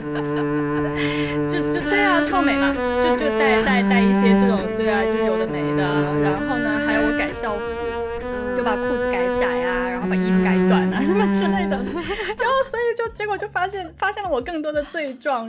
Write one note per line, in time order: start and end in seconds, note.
0.00 1.82 D3
1.83 2.29 D4
2.30 2.75 C#4
2.75 3.19 B3
3.19 3.64 A3
3.66 4.57 G3
4.61 5.48 A3
5.48 6.37 D3
6.37 7.28 D4
7.31 8.21 A#3
8.21 10.00 B3
10.00 10.91 F#3
10.94 11.85 G3